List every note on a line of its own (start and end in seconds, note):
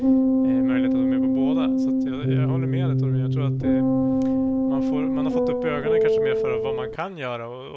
0.00 2.22 C4
2.22 3.61 C3
3.63 5.30 C4
5.30 5.82 B3
5.82 6.93 A3